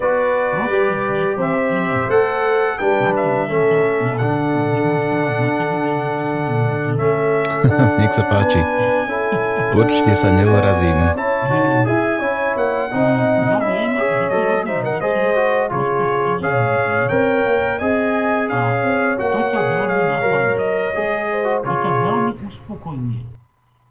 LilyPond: <<
  \new Staff \with { instrumentName = "trumpet" } { \time 4/4 \tempo 4 = 86 d''2 e''4 fis''4 | g''8 e''4. fis''2~ | fis''2 e''4 fis''4 | gis''2 fis''4 gis''4 |
a''4 gis''4 fis''4. e''8~ | e''8 dis''8 e''16 fis''16 dis''4 cis''4 f''8~ | f''8 g''4 gis''4 f''4 fis''8~ | fis''8 f''4 dis''4. cis''4 | }
  \new Staff \with { instrumentName = "horn" } { \time 4/4 b'2 c''2 | b'4 a'2.~ | a'1 | b'4 a'2 d''8 cis''16 d''16 |
cis''4 e''8 cis''4 dis''4. | cis''4 c''16 ais'16 c''4 gis'4 cis''8~ | cis''4. dis''4 cis''4.~ | cis''2~ cis''8 c''8 gis'4 | }
  \new Staff \with { instrumentName = "trombone" } { \time 4/4 fis'4 g'2 a'4 | d'4 cis'4 d'2~ | d'2 cis'4 d'4~ | d'4 e'4 d'4 fis'4 |
e'8 fis'8 gis'8 e'4 dis'4 e'8 | gis'8 a'8 dis'8 gis'8 fis'8 f'4 gis'8~ | gis'8 ais'4 gis'2 fis'8 | gis'4 ais'4 gis'8. fis'16 f'4 | }
  \new Staff \with { instrumentName = "tuba" } { \time 4/4 b4 g4 c'4 a4 | g4 a4 d2~ | d2 a4 d'8 cis'8 | b4 cis'4 d'4 b4 |
cis'8 dis'8 e'8 cis'8 ais8 c'4 cis'8~ | cis'8 fis4 gis4 cis4 cis'8~ | cis'8 c'8 ais8 c'4 cis'8 c'8 ais8~ | ais8 gis8 fis4 gis4 cis4 | }
>>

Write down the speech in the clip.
v prospech niekoho iného. Martin, budem to ja e, demonstrovať na tebe, viem, že ty sa neurazíš. Nech sa páči. Určite sa neurazím. Hej. Ja viem, že ty robíš veci v prospech iných ľudí a to ťa veľmi naplňa. To ťa veľmi uspokojuje.